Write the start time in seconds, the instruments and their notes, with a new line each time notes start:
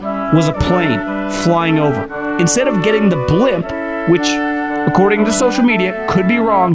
0.00 bassoon G3, clarinet C#4, oboe E4, flute E5
0.28 bassoon E3
0.53 bassoon F#3, clarinet D4, oboe A4, flute D5
0.78 flute E5
1.06 bassoon G3, oboe B4
1.57 bassoon A3, clarinet C#4, oboe A4
1.81 oboe G4
2.07 bassoon D3, clarinet D4, oboe F#4, flute D5
2.59 bassoon D4, clarinet F#4, oboe A4
2.86 bassoon C#4
3.09 bassoon B3, oboe B4
3.61 bassoon C#4, clarinet E4, oboe A4, flute E5
4.11 clarinet D4, bassoon D4, flute F#5
4.67 bassoon D3
5.14 bassoon G3, oboe B4, flute E5
5.40 flute F#5
5.53 flute G5
5.66 bassoon A3, oboe A4, flute E5
5.94 clarinet B3
6.17 bassoon A2, clarinet C#4
6.46 oboe E4